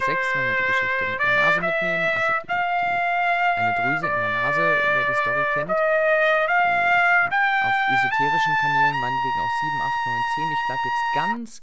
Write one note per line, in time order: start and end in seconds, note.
0.00 1.19 C5
1.19 1.59 D5
1.61 2.42 E5
2.48 4.02 F5
4.02 5.64 D5
5.68 6.47 D#5
6.47 7.28 F5
7.30 8.11 G5
8.11 8.92 A5
8.92 11.35 A#5